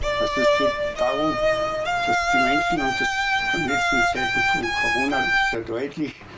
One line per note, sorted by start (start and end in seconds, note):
0.02 0.94 D5
0.95 1.85 D#5
1.85 2.77 F5
2.77 3.68 G5
3.68 4.14 F5
4.15 4.62 G5
4.62 5.09 G#5
5.11 5.55 G5